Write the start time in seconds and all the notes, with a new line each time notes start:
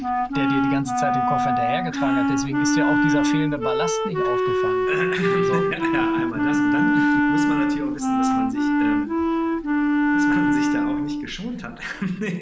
0.00 B3
0.29 C#4
0.84 B3
1.92 C#4
2.49 D4
3.58 A4
4.12 F#4
5.18 G4
5.77 E4
6.34 D4
7.97 C4
8.52 D4
9.06 E4
9.62 D4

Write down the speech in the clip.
der dir die ganze Zeit den Koffer hinterhergetragen hat. Deswegen ist dir auch dieser fehlende Ballast nicht aufgefallen. so. ja, ja, einmal das. Und dann muss man natürlich auch wissen, dass man sich ähm, dass man sich da auch nicht geschont hat